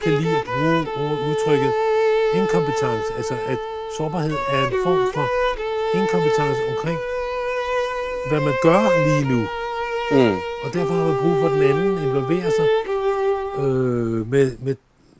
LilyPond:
\new Staff \with { instrumentName = "violin" } { \time 4/4 \tempo 4 = 140 gis'8 a'8 b'4 a'2~ | a'1~ | a'2 cis''4 fis'4 | b'4 a'2. |
b'2.~ b'8 c''8~ | c''4. ais'2~ ais'8~ | ais'4 g'2.~ | g'4 a'4 g'2 | }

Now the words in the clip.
kan lide at bruge ord, udtrykket inkompetence, altså at sårbarhed er en form for inkompetence omkring, hvad man gør lige nu. Mm. Og derfor har man brug for, at den anden involverer sig øh, med, med,